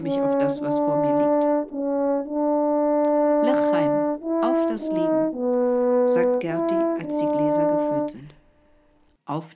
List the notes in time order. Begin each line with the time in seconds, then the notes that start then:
0.00 C#4
0.55 D4
1.71 C#4
2.25 D4
4.21 E4
4.79 D#4
5.32 B3
6.45 E4
7.02 D4